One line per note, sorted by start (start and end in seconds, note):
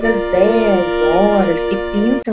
0.00 2.22 A#3
0.00 2.22 F4
0.00 2.22 A#4
0.00 2.22 D5